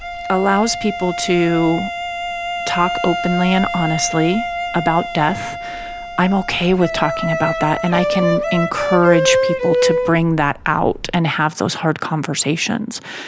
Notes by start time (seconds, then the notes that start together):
0.00 F5
6.80 E5
7.91 D5
8.43 E5
8.76 D5
9.04 C5
9.59 B4